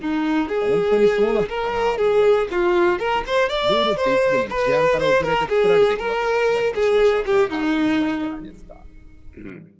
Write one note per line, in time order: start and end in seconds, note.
0.00 0.48 D#4
0.48 1.48 G#4
1.49 1.97 A#4
1.97 2.47 G#4
2.51 2.99 F4
2.99 3.24 A#4
3.26 3.49 C5
3.49 3.96 D5
3.96 4.46 C5
4.49 4.99 B4
4.99 5.23 C5
5.23 5.48 A#4
5.49 5.98 G#4
5.98 6.73 A#4
6.74 7.24 G#4
7.25 7.49 G4
7.49 8.49 D#4